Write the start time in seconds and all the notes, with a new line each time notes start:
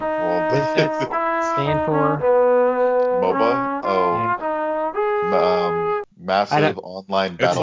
0.00 D#4
1.12 E4
1.66 D#4
1.91 C#4
2.19 B3
3.31 C#4
3.84 F4
4.39 D#4
4.94 G#4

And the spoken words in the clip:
Well, What does that stand for? MOBA. Oh, Yeah. um, massive don't- online It's battle.